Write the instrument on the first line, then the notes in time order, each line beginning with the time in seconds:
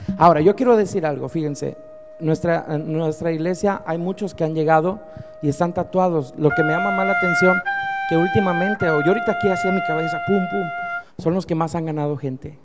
trumpet
0.00 D#5
6.48 F5
7.64 G5
8.79 F5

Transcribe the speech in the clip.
Ahora, yo quiero decir algo, fíjense, nuestra, en nuestra iglesia hay muchos que han llegado y están tatuados. Lo que me llama más la atención, que últimamente, o yo ahorita aquí hacía mi cabeza, pum, pum, son los que más han ganado gente.